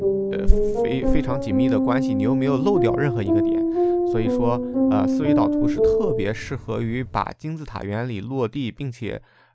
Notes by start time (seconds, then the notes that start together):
0.00 G3
0.50 G#3
0.74 A#3
1.02 C4
1.27 C#4
1.49 C4
2.73 F4
3.27 E4
3.75 F4
4.24 B3
4.73 C4
5.24 D4
5.76 A3